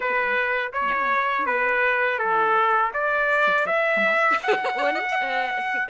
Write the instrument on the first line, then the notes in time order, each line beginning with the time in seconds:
trumpet
0.00 B4
0.73 C#5
1.46 B4
2.19 A4
2.93 D5
3.66 E5
4.42 F#5